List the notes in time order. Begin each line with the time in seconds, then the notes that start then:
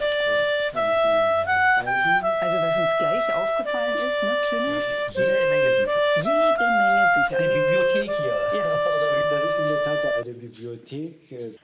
0.00 D5
0.74 E5
1.46 F#5
1.85 G5
2.22 E5
3.64 D5
5.15 C5
5.86 D5
6.24 E5
6.56 F5
7.30 C5
8.06 D5